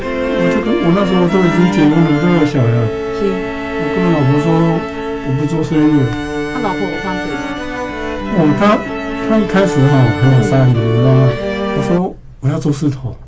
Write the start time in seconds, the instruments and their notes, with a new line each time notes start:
0.00 cello A3, viola C4, violin F4 C5
0.63 viola A#3, cello A#3, violin D5
0.98 viola C4
1.27 cello G3, viola D4, violin A#4 E5
1.59 violin F5
1.72 violin G5
1.89 cello D3, violin A4 F5
2.51 cello A3, viola C#4, violin E5
5.67 cello D3, viola D4, violin F#5
6.96 cello D4
7.28 cello C#4
7.57 cello B3, violin B4
7.90 cello A3
8.19 cello G3, violin E5
8.83 cello A3, viola C#4, violin A4
9.49 cello D3, viola D4, violin F#5
10.74 viola A3, violin F#4 D5
11.35 cello G3, viola A#3, violin G4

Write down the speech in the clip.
我就跟我那时候我都已经结婚了，都有小孩了。是。我跟我老婆说，我不做生意了。他老婆我反对不？我，他他一开始哈很有杀力，你知道吗？我说我要做狮头。